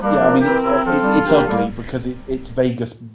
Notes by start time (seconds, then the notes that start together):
0.00 G3 A#3 D4 A#4
0.20 F3
0.39 E3 C4 G4
0.62 C3 E4
0.84 F3 F4 A4
1.01 G3
1.24 A#3 D4 G4
1.45 G3 A#3 A4
1.55 A#4